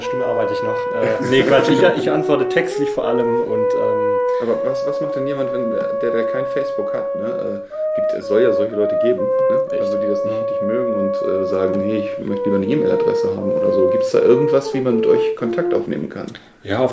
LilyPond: \new Staff \with { instrumentName = "horn" } { \time 4/4 \tempo 4 = 121 b'2. ais'4 | fis'4. gis'8 ais'4 b'4~ | b'4 cis''2.~ | cis''2.~ cis''8 dis''8~ |
dis''8 cis''4 dis''4 c''4 cis''8~ | cis''1~ | cis''8. b'8. ais'4. c''4~ | c''8 ais'4 a'16 g'16 a'4 f'4 | }